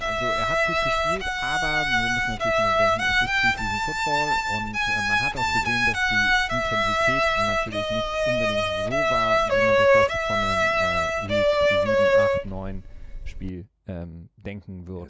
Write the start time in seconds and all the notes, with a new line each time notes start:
0.00 E5
1.20 F#5
2.39 E5
2.99 F#5
3.26 G5
3.57 A5
4.73 G#5
5.36 A5
5.65 G#5
5.94 F#5
6.49 E5
7.71 D#5
8.91 E5
9.49 C#5
10.08 E5
11.29 D5
11.85 C#5